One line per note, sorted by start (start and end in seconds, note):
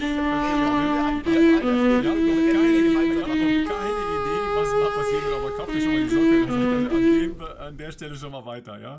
0.00 1.22 D4
1.26 1.61 E4
1.61 2.02 B3
2.02 3.24 E4
3.26 3.65 D#4
3.65 5.68 G#4
5.68 6.08 D#4
6.09 6.47 E4
6.47 6.88 B3
6.90 7.31 E4